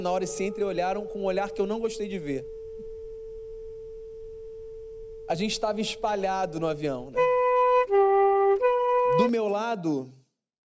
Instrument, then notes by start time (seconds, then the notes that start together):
saxophone
0.00 A4
7.14 B4
7.86 G4
8.59 B4